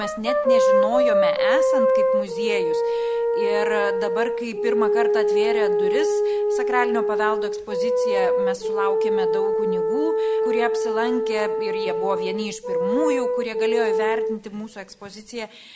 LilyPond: \new Staff \with { instrumentName = "horn" } { \time 4/4 \tempo 4 = 133 dis''8 d''8 c''4 d''4 c''4~ | c''4 ais'2.~ | ais'2 gis'2~ | gis'1~ |
gis'4 b'2 a'4~ | a'1~ | a'1 | b'2 a'2 | }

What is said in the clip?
mes net nežinojome esant kaip muziejus. Ir dabar, kai pirmą kartą atvėrė duris sakralinio paveldo ekspozicija, mes sulaukėme daug kunigų, kurie apsilankė ir jie buvo vieni iš pirmųjų, kurie galėjo įvertinti mūsų ekspoziciją.